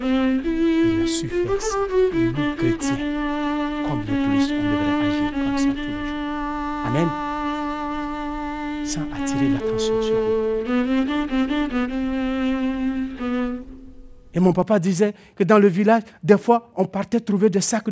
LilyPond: \new Staff \with { instrumentName = "viola" } { \time 4/4 \tempo 4 = 141 c'4 e'2 f'8 g'16 a'16 | g'8 fis'8 e'8 d'8 e'8 cis'8 d'4~ | d'4. cis'4 d'4.~ | d'8 cis'4 d'2~ d'8~ |
d'1~ | d'4. cis'4 a4.~ | a4 b8 c'8 d'8 c'8 d'8 b8 | c'2. b4 | }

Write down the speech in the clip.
Il a su faire ça. Nous, chrétiens, combien plus on devrait agir comme ça tous les jours. Amen. Sans attirer l'attention sur nous. Et mon papa disait que dans le village, des fois, on partait trouver des sacs